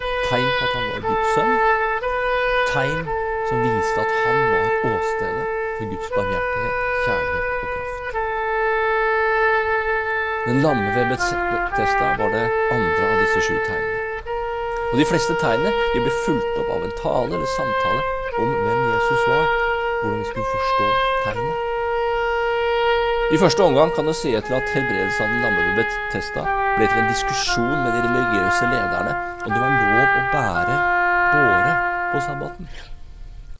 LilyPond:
\new Staff \with { instrumentName = "oboe" } { \time 4/4 \tempo 4 = 59 b'4 a'4 b'4 a'4~ | a'2 b'2 | a'2~ a'8 g'8 f'8 g'8 | a'2 ais'2~ |
ais'4 c''4 ais'2 | c''4 ais'2. | gis'2 g'4 f'4~ | f'4 g'4 f'2 | }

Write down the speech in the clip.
Tegn på at han var Guds sønn. Tegn som viste at han var åstedet for Guds barmhjertighet, kjærlighet og kraft. Den lamme ved Betesta var det andre av disse sju tegnene. Og De fleste tegnene de ble fulgt opp av en tale eller samtale om hvem Jesus var, hvordan vi skulle forstå tegnet. I første omgang kan det se til at helbredelsen av den lamme ved Betesta ble til en diskusjon med de religiøse lederne om det var lov å bære båre på sabbaten